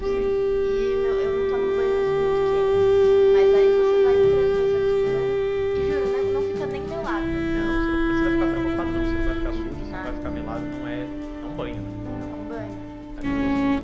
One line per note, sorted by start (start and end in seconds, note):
0.00 7.06 G4
7.06 9.70 E4
9.70 13.22 D4
13.22 13.81 C#4